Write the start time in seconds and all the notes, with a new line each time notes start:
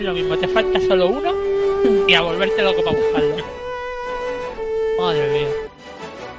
0.00 F#4
1.13 G4
2.26 A4
3.40 B4
4.55 A4